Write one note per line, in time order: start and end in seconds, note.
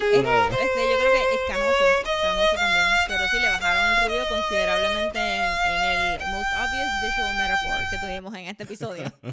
0.00 0.24 G#4
0.24 0.50 A#4
0.51 1.52 C5
1.52 2.03 C#5
2.05 2.56 D#5
2.56 3.07 F5
3.08 3.59 F#5
3.60 4.08 F5
4.08 5.10 D#5
5.14 6.17 F5
6.19 8.20 G5